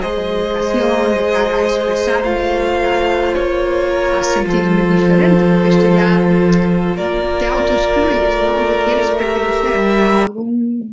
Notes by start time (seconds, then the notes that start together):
0.00 G#3 G#4 C5 D#5
2.23 A3 F4 F5
3.34 A#3 C#5
3.88 A#4
4.45 F3 A4 C5
6.95 A#3 A#4 D5
8.08 A3
9.18 G4 E5
9.73 G3